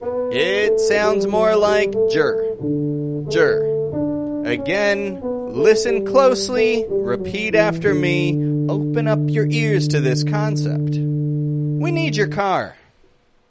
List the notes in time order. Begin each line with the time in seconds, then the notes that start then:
0.01 B3
0.63 A3
1.02 G3
1.31 F#3
1.65 G3
1.93 A3
2.60 D3
3.26 A3
3.92 D4
4.56 C#4
5.22 B3
5.56 A3
5.85 G3
6.54 A3
6.89 G3
7.17 F#3
7.50 E3
7.84 D3